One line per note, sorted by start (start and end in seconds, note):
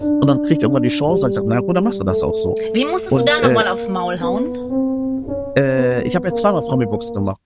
0.00 1.05 D4
1.08 2.06 G3
2.06 3.11 A3
3.13 4.19 A#3
4.20 4.69 B3
4.69 5.22 C4
5.27 5.76 C#4
5.76 6.28 B3
6.29 7.32 A#3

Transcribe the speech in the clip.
Und dann kriegt irgendwann die Chance, und ich sage, na gut, dann machst du das auch so. Wen musstest Und, du da äh, nochmal aufs Maul hauen? Äh, ich habe jetzt zweimal Promi-Boxen gemacht.